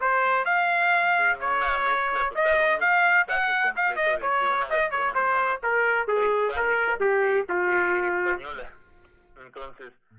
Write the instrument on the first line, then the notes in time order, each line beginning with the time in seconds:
trumpet
0.00 C5
0.45 F5
1.40 C#5
2.35 D#5
2.80 F5
3.27 F#5
3.75 F5
3.95 D#5
4.21 C#5
4.70 D#5
4.90 C#5
5.14 C5
5.63 A#4
6.07 G#4
6.56 A#4
6.99 G4
7.49 F4